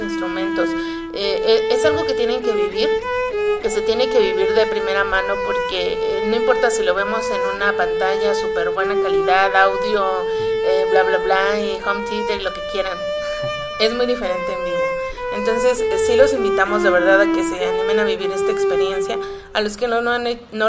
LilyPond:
\new Staff \with { instrumentName = "violin" } { \time 4/4 \tempo 4 = 99 e'2 a'2 | gis'8 a'8 b'8 gis'8 a'2~ | a'8 b'4 a'2 b'8~ | b'8 a'2 g'4 b'8~ |
b'8 a'2. ais'8~ | ais'8 d''2. c''8~ | c''4 b'4 a'4 g'8 f'8 | e'4 a'4 g'2 | }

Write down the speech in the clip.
instrumentos eh, eh, es algo que tienen que vivir que se tiene que vivir de primera mano porque eh, no importa si lo vemos en una pantalla súper buena calidad, audio, eh, bla, bla, bla, y home theater, lo que quieran. Es muy diferente en vivo. Entonces, eh, sí los invitamos de verdad a que se animen a vivir esta experiencia. A los que no, no, han, no